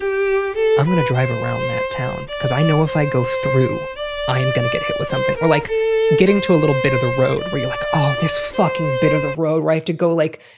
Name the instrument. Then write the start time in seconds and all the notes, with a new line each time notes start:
violin
0.00 G4
0.55 A4
0.86 B4
1.13 C5
2.27 D5
2.85 C5
3.95 D5
5.09 C5
5.35 A#4
5.68 A4
6.24 C5
7.38 D5
8.53 C5